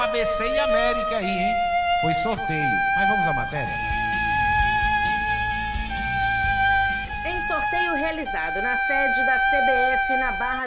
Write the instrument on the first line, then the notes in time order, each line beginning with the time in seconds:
violin
0.00 D#5
1.20 F5
2.36 G5
3.53 G#5
5.88 G5
7.08 G#5
8.25 G5